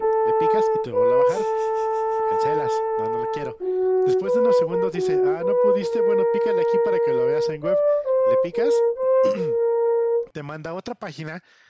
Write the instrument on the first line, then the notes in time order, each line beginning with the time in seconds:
horn
0.00 A4
0.92 B4
1.34 A4
3.60 F#4
4.24 B4
4.70 A#4
4.93 F#4
5.39 B4
5.81 A#4
7.62 D5
8.04 C5
8.53 A#4
8.96 C5
9.36 A#4